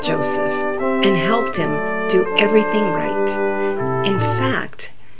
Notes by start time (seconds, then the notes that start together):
0.00 B3 D4 G4 D5
0.78 C4 E5
1.53 F#3 A3 A4 D5
2.25 D4 C5
3.02 G3 G4 B4
3.75 C3 E4 A4
4.15 A2 D4 F#4
4.36 C4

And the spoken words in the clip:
Joseph and helped him do everything right. In fact,